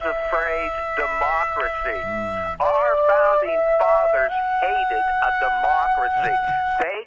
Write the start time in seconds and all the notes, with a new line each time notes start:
0.00 E5
2.59 D5
3.44 E5
4.29 F#5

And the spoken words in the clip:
the phrase democracy. Mm. Our founding fathers hated a democracy. they